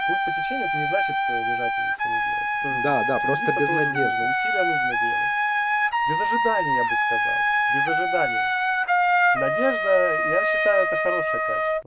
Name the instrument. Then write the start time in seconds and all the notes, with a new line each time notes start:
trumpet
0.00 G5
1.98 G#5
3.94 F#5
4.91 G#5
5.92 A#5
6.89 G#5
7.86 F#5
8.87 F5
9.35 D#5